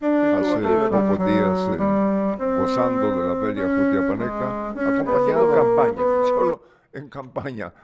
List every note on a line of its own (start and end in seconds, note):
0.01 0.60 D4
0.62 0.90 A3
0.90 1.18 G3
1.18 1.77 F#3
1.77 2.37 G3
2.38 3.54 C4
3.54 4.14 C#4
4.18 4.74 G#3
4.74 5.04 C#4
5.05 5.34 B3
5.34 5.93 A#3
5.95 6.53 B3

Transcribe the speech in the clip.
estuvo hace aquí, pocos Sí. días en- gozando de la feria Jutiapaneca, acompañado haciendo campaña estaba. solo en campaña.